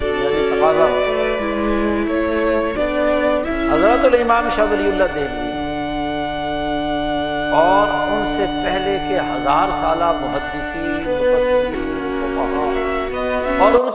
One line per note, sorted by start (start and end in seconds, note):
0.00 0.31 D4
0.00 1.38 F#4
0.00 0.69 A4
0.00 2.06 D5
0.34 0.68 C#4
0.69 1.04 B3
0.69 2.06 B4
1.04 1.38 A3
1.38 2.06 G#3
1.38 2.75 E4
2.06 2.75 A3
2.06 11.03 A4
2.06 2.76 C#5
2.75 3.46 B3
2.75 3.44 D4
2.75 3.44 D5
3.44 4.15 C#4
3.44 4.12 E4
3.44 4.13 E5
4.13 11.71 D4
4.13 5.53 D4
4.13 12.73 F#5
5.53 10.32 D3
10.32 11.01 D4
11.04 11.73 B3
11.04 11.72 B4
11.71 13.10 A#3
11.71 13.09 C#4
11.71 13.78 F#4
12.73 13.08 E5
13.10 13.44 B3
13.10 13.78 B3
13.10 13.43 D#5
13.43 13.78 C#4
13.43 13.78 E5